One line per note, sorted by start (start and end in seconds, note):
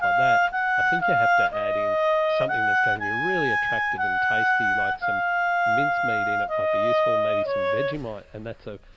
0.00 0.50 F5
0.51 1.00 F#5
1.00 1.50 F5
1.50 2.47 D#5
2.47 2.97 F#5
2.99 3.97 G#5
3.97 4.96 F#5
5.00 6.48 F5
6.48 7.45 D#5
7.45 7.95 C#5